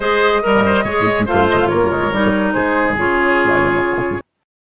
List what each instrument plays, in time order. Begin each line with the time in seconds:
0.00 bassoon G#3, clarinet G#4, oboe C5, flute D#5
0.42 bassoon G3, oboe A#4, clarinet A#4
0.65 oboe C5
0.84 bassoon G#3, clarinet G#4, oboe C#5
1.25 bassoon A3, clarinet F4, oboe C5, flute F5
1.49 flute D#5
1.60 flute F5
1.67 bassoon A#3, oboe A#4, flute C#5
1.90 bassoon G#3
2.12 bassoon G3, clarinet D#4
2.52 bassoon G#3, oboe G#4, flute C5
2.96 bassoon C#3, clarinet F4, flute C#5